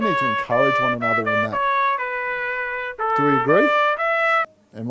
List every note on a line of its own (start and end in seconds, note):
0.00 0.48 C#5
0.50 0.99 D5
1.00 1.24 E5
1.24 1.49 D5
1.51 1.98 C#5
1.98 2.97 B4
2.98 3.47 A4
3.47 3.97 D5
3.97 4.45 E5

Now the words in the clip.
need to encourage one another in that. Do we agree? Am